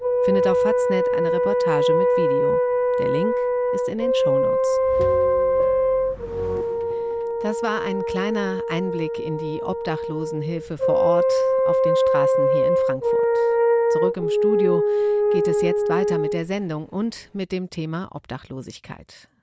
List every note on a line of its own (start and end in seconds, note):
0.00 3.96 B4
3.98 6.19 C5
6.19 10.72 A#4
10.79 13.01 C5
13.01 14.14 A#4
14.18 16.45 G#4